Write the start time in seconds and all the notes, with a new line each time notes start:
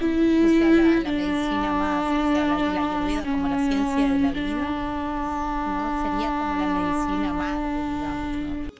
0.00 E4
1.05 D4
3.24 C#4
4.33 D4